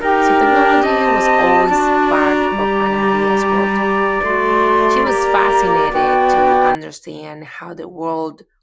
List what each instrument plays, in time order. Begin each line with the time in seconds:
0.00 cello D#4, clarinet G4, trumpet A#4, flute G5
0.43 cello D4
0.82 cello C4, trumpet D#5, flute A5
1.68 cello D4, clarinet F#4, trumpet D5
2.10 flute A#5
2.51 cello G3, clarinet G4
4.22 cello A3, clarinet F#4, flute C6
5.05 cello A#3, clarinet G4, flute A#5
5.90 cello B3, clarinet F#4, flute G5